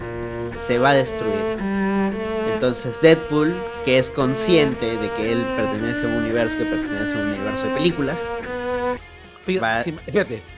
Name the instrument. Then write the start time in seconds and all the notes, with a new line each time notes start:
cello
0.00 A#2
0.54 A#3
1.06 A3
1.59 G3
2.12 A3
2.62 A#3
4.21 A3
4.72 A#3
5.25 C4
5.79 D4
6.33 D#4
6.86 D4
7.35 C4
7.91 A#3
8.45 B3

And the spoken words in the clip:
se va a destruir. Entonces Deadpool, que es consciente de que él pertenece a un universo que pertenece a un universo de películas, Oye, Va- si- fíjate,